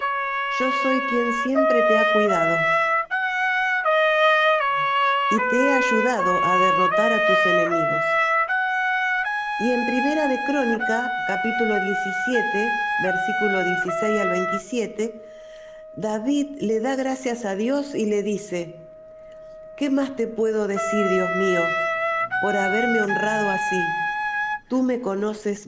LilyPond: \new Staff \with { instrumentName = "trumpet" } { \time 4/4 \tempo 4 = 78 cis''2 dis''4 e''4 | fis''4 dis''4 cis''4 b'4 | cis''4 dis''4 e''4 fis''4 | gis''2 fis''2 |
gis''4 fis''4 e''4 dis''4~ | dis''1~ | dis''2. e''4~ | e''4 fis''4 gis''2 | }